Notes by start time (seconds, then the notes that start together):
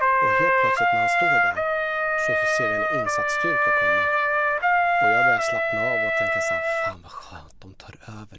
0.00 C5
0.76 F5
1.55 D#5
3.05 D5
4.62 F5
5.38 E5